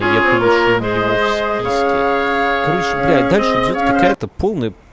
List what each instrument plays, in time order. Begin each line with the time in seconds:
0.00 bassoon C#4, clarinet F4, oboe G#4, flute C#5
0.23 bassoon C4
0.39 bassoon A#3, oboe A#4
0.79 bassoon G#3, clarinet G#4, oboe C5, flute D#5
1.63 bassoon C#3, oboe C#5, flute F5
2.95 bassoon C#4
3.32 bassoon C4, flute D#5, oboe D#5
3.73 bassoon C#4, oboe C#5, flute F5
3.94 oboe C5